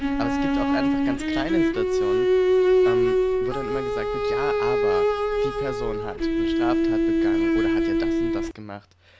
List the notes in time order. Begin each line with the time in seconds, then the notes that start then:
0.00 C#4
1.19 D#4
1.46 E4
1.74 F#4
3.50 G#4
6.20 E4